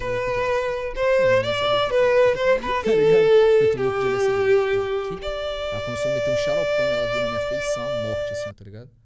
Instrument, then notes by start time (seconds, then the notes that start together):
violin
0.00 B4
0.95 C5
1.43 D5
1.90 B4
2.34 C5
2.61 B4
2.83 A4
3.77 G4
5.21 D5